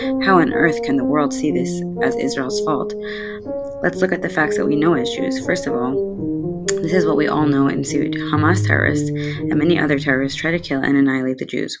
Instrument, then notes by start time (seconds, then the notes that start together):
tuba
0.00 C4
0.51 A#3
0.99 C4
1.48 F3
1.96 A#3
2.45 G#3
3.45 C#4
3.94 F#3
4.42 G#3
4.93 A#3
5.16 C4
5.44 C#4
5.66 A#3
5.91 G3
6.18 D#3
6.42 F3
6.65 G3
6.89 G#3
7.39 C#3
7.87 D#3
8.34 G#2
8.85 D3
9.38 D#3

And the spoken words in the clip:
how on earth can the world see this as Israel's fault? Let's look at the facts that we know as Jews. First of all, this is what we all know ensued. Hamas terrorists and many other terrorists try to kill and annihilate the Jews.